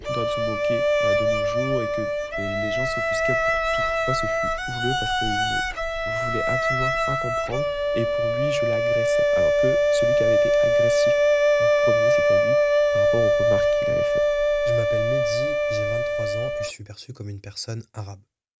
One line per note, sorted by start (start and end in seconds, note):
0.04 2.31 D5
2.31 4.57 E5
4.57 5.73 F#5
5.76 7.49 E5
7.51 16.70 D5